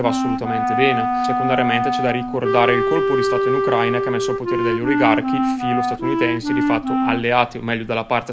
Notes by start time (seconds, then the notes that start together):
0.00 C4
0.41 B3
2.41 G4
4.42 F4
4.81 D4
5.20 C4
5.56 B3
5.99 E4
6.41 D4
6.80 C4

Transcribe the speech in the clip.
va assolutamente bene. Secondariamente c'è da ricordare il colpo di Stato in Ucraina che ha messo al potere degli oligarchi filo statunitensi, di fatto alleati o meglio dalla parte